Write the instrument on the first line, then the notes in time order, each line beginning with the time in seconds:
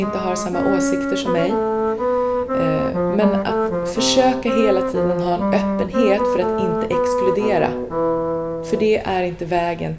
bassoon
0.00 G#3
0.51 C#4
1.24 B3
1.36 C#4
1.47 A3
1.96 B3
2.47 C4
2.92 F3
3.20 G3
3.46 A3
3.69 F3
3.93 C3
4.45 C4
4.93 F3
5.38 G3
5.92 C4
6.16 B3
6.39 A3
6.89 B3
7.37 B2
7.89 E3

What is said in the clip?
inte har samma åsikter som mig. Eh, men att försöka hela tiden ha en öppenhet för att inte exkludera. För det är inte vägen